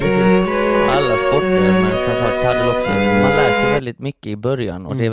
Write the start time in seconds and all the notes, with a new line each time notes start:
0.00 F#3 F#4 A#4 C#5
0.44 G#3 B4
0.94 A#3 C#5
1.41 F#3
1.91 B3 D#5
2.36 B4
2.83 G2 G#4 F5
3.35 G#3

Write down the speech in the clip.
Precis. Fan. Alla sporter, men framförallt padel också. Man lär sig väldigt mycket i början och det är Mm.